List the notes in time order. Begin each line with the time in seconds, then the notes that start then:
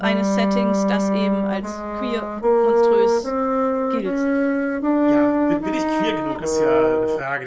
0.00 G3
1.61 G#3
2.41 A#3
3.23 C4
4.03 C#4
4.81 D4
5.60 D#4
6.39 D#3